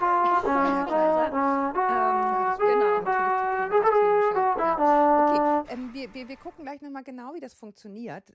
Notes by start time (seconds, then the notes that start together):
0.00 F4
0.45 C#4
0.88 D#4
1.31 C#4
1.74 F#4
2.59 G#4
3.05 F#4
3.70 G#4
3.83 A4
3.91 G#4
4.35 F#4
4.58 E4
4.77 D4